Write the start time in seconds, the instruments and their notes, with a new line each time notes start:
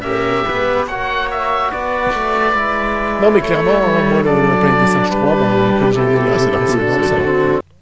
0.00 cello C#4, trombone G4, viola A#4, oboe E5
0.45 cello B3, viola B4
0.86 cello A#3, trombone F#4, viola C#5, oboe F#5
1.30 oboe E5
1.71 cello B3, viola B4, oboe D5
2.14 cello A3
2.53 cello G#3, trombone E4
3.40 cello A3, viola A4, oboe C#5
3.82 cello G3
4.24 cello F#3, trombone D4, oboe D5
5.09 cello G3, viola G4, oboe B4
5.94 cello C3, trombone E4, oboe A4
6.77 cello D3, trombone D4, viola F#4
7.22 trombone C4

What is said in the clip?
bande de la planète des singes? Non, mais clairement, hein, moi, le, le- la planète des singes 3, ben, comme j'ai aimé les Ah, deux cool, précédents, ça a l'air cool.